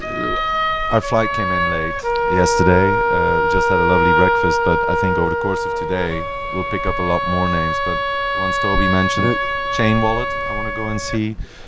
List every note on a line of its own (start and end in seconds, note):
0.00 1.01 D#5
1.01 2.02 C#5
2.02 6.09 A#4
6.09 11.18 C#5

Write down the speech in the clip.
Uh, our flight came in late yesterday. Uh, we just had a lovely breakfast, but I think over the course of today we'll pick up a lot more names. But the ones Toby mentioned, Uh, Chain Wallet. I want to go and see.